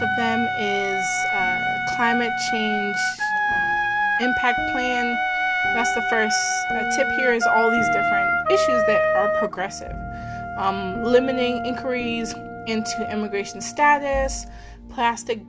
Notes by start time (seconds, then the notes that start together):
0.00 F#5
3.18 G#5
4.21 F#5
7.39 F5
8.44 D#5
9.49 F5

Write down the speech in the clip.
of them is uh, climate change uh, impact plan. That's the first tip here is all these different issues that are progressive. Um, limiting inquiries into immigration status, plastic